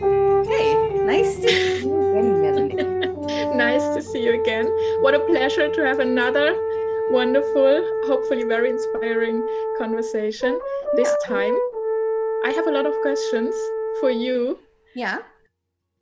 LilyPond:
\new Staff \with { instrumentName = "horn" } { \time 4/4 \tempo 4 = 133 g'4 a'4 g'4 fis'4 | g'2 fis'4 d'4~ | d'4 a'2.~ | a'1~ |
a'1~ | a'2. b'8 cis''8 | d''4 b'4 a'2~ | a'1 | }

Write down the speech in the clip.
Hey, nice to see you again, Melanie. nice to see you again. What a pleasure to have another wonderful, hopefully very inspiring conversation this yeah. time. I have a lot of questions for you. Yeah.